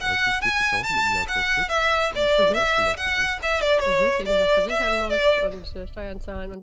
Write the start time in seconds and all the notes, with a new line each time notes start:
0.00 F#5
0.41 G#5
0.83 A5
1.27 F#5
1.69 E5
2.15 D5
2.54 E5
2.97 F#5
3.42 E5
3.61 D5
3.79 C#5
4.25 D5
4.69 E5
5.09 D5